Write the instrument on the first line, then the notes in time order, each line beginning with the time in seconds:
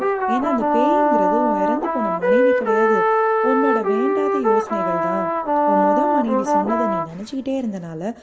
trombone
0.00 G4
0.20 F#4
0.42 E4
0.59 D4
1.84 E4
2.21 B4
2.65 A4
3.83 G4
4.43 A4
4.69 E4
5.45 D4
6.26 C4
6.44 D4
6.67 E4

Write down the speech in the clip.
ஏன்னா அந்த பேய்ங்கிறது உன் இறந்து போன மனைவி கிடையாது. உன்னோட வேண்டாத யோசனைகள் தான். உன் முத மனைவி சொன்னதை நீ நினச்சிக்கிட்டே இருந்தனால